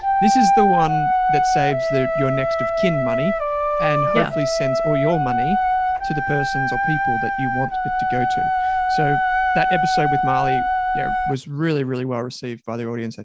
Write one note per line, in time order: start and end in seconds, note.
0.00 0.86 G5
0.86 1.71 F#5
1.71 3.39 E5
3.39 4.25 D5
4.29 5.12 E5
5.12 5.98 F#5
5.99 7.68 G5
7.68 11.33 F#5